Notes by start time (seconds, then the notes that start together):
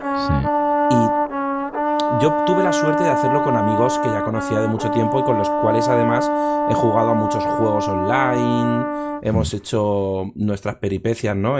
0.00 C#4
0.42 D4
1.29 C#4
1.74 D4
4.33 C#4
4.79 D4